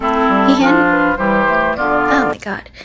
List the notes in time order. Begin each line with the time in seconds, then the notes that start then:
0.00 A3 C4 E4 A4
0.28 G3
0.58 F3 D4 F4
0.89 B4
1.16 E3 G3 G4 C5
1.47 A3
1.75 D3 B3 F4 D5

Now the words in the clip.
He had. Oh my god.